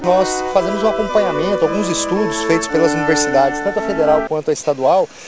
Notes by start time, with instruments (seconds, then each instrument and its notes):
0.00 bassoon D#4, clarinet F#4, oboe B4, flute F#5
0.54 bassoon E4, clarinet G4, flute E5
1.06 bassoon B3, clarinet F#4, flute D5
1.62 bassoon G#3, clarinet E4
2.14 bassoon A3, oboe A4, flute C#5
2.68 bassoon D3, clarinet D4, flute F#5
3.74 bassoon A3, clarinet C#4, flute E5
4.03 oboe G4